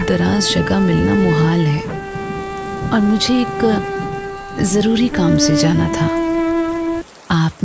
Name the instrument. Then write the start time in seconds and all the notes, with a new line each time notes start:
cello
0.00 A4
1.91 G4
5.11 D4
5.74 E4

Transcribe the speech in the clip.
दराज जगह मिलना मुहाल है और मुझे एक ज़रूरी काम से जाना था। आप